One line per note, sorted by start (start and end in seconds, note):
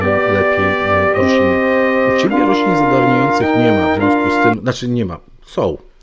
0.00 1.14 B3
0.00 2.29 G4
0.00 1.13 D5
0.00 1.15 D5
1.13 2.28 C4
1.13 2.28 C5
1.13 2.27 D#5
2.28 3.39 D4
2.28 3.42 F4
2.28 4.54 A#4
2.28 3.41 F5
3.39 3.96 D#4
3.39 3.99 D#4
3.39 3.98 G5
3.99 4.54 D4
3.99 4.54 F4
3.99 4.54 F5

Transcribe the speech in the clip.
lepiej e, rośliny. U ciebie roślin zadarniających nie ma, w związku z tym, znaczy nie ma, są.